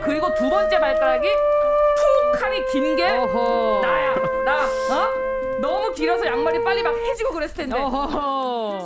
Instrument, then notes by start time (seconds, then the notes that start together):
flute
0.00 D#5
1.19 D5
2.42 C5
5.98 A#4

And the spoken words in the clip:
그리고 두 번째 발가락이 툭하니 긴게 나야. 나. 어? 너무 길어서 양말이 빨리 막 해지고 그랬을 텐데. 어허.